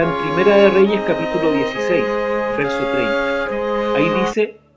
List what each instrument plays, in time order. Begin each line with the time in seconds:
0.00 cello C#4, trombone F4, horn G#4, oboe C#5
0.85 cello C4, trombone D#4, oboe D#5
1.30 horn A#4
1.73 cello G#3, trombone G#4, horn C5
2.61 cello C#4, horn C#5, oboe F5
3.45 cello G#3, horn C5, oboe D#5
4.12 trombone F#4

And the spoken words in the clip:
en Primera de Reyes capítulo 16, verso 30. Ahí dice,